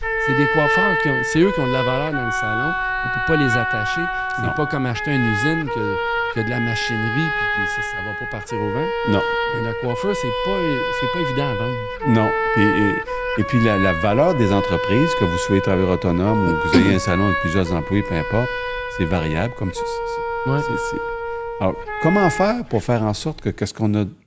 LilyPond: \new Staff \with { instrumentName = "oboe" } { \time 4/4 \tempo 4 = 85 a'2 b'4 fis'4~ | fis'2. gis'4 | ais'4 gis'2. | ais'2 b'2~ |
b'4 a'4. b'8 cis''4 | b'2. ais'4 | cis''4 b'2. | ais'2. gis'4 | }